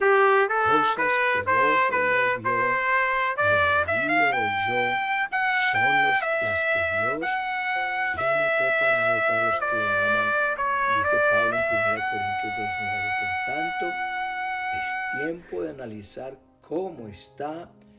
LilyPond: \new Staff \with { instrumentName = "trumpet" } { \time 4/4 \tempo 4 = 125 g'4 a'4 b'4 c''4 | b'4 c''2 d''4 | e''8 f''8 g''2 fis''4 | g''4 e''2 fis''4~ |
fis''4 e''2. | d''2 cis''4 d''4 | e''4 fis''2.~ | fis''1 | }